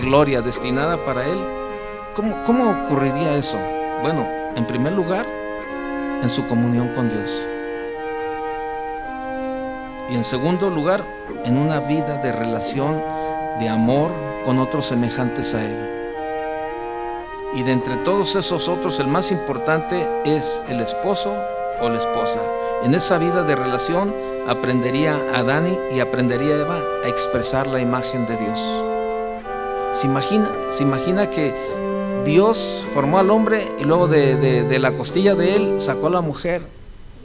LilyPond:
<<
  \new Staff \with { instrumentName = "flute" } { \time 4/4 \tempo 4 = 53 dis''2 f''4 g''4 | gis''2. g''4~ | g''8. gis''4~ gis''16 f''4~ f''16 g''8.~ | g''16 gis''2 g''8 gis''8 ais''8.~ |
ais''16 gis''4 g''4 f''4.~ f''16~ | f''16 g''4 e''2 d''8.~ | d''16 e''8. f''4 g''4 e''4 | d''4 c''2 b'4 | }
  \new Staff \with { instrumentName = "viola" } { \time 4/4 c''2 cis''8 c''8 ais'4 | c''2 ais'2 | c''2 ais'2~ | ais'16 c''4 ais'2 dis''8.~ |
dis''2.~ dis''16 d''8 c''16~ | c''16 d''4 c''2 d''8.~ | d''16 c''4.~ c''16 d''4. c''8~ | c''8 b'4. a'4 g'4 | }
  \new Staff \with { instrumentName = "horn" } { \time 4/4 gis'2. dis'4~ | dis'4 f'2 dis'4~ | dis'2 d'4~ d'16 dis'8.~ | dis'4~ dis'16 f'4 dis'8 f'8 g'8.~ |
g'16 gis'4 ais'4 c''4 ais'8.~ | ais'16 g'2.~ g'8.~ | g'4 a'4 g'2~ | g'8. f'16 e'4 fis'4 d'4 | }
  \new Staff \with { instrumentName = "double bass" } { \time 4/4 gis8 ais8 c'8 gis8 cis'4 dis'4 | gis4 cis'4 d'4 dis'4 | c'4 gis4 ais4~ ais16 dis8.~ | dis16 gis4 d'4 dis'4. d'16~ |
d'16 c'4 ais4 gis4 ais8.~ | ais16 b4 c'2 b8.~ | b4 a4 b4 c'4 | g4 a4 d4 g4 | }
>>